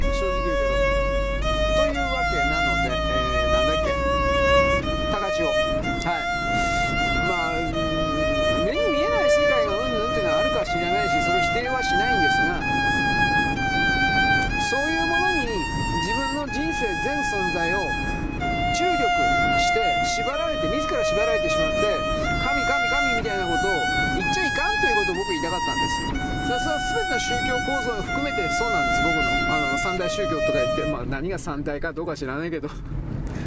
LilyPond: \new Staff \with { instrumentName = "violin" } { \time 4/4 \tempo 4 = 62 cis''4. dis''8 f''4 dis''4 | cis''4 dis''4 f''2 | dis''4 d''4 dis''4 f''4 | g''4 gis''4 g''4 gis''4 |
ais''4 gis''2 f''4~ | f''4 dis''2 f''4 | fis''4 gis''4 ais''4 fis''4~ | fis''4 f''2 dis''4 | }